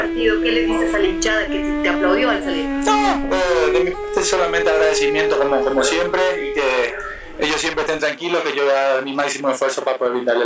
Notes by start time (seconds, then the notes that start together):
0.00 E4
1.46 D4
2.42 C#4
3.44 F#4
3.92 G#4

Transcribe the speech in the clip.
partido, ¿qué le dices a la hinchada que te aplaudió al salir? No, eh, de mi parte solamente agradecimiento como, como siempre y que ellos siempre estén tranquilos, que yo voy a dar mi máximo esfuerzo para poder brindarle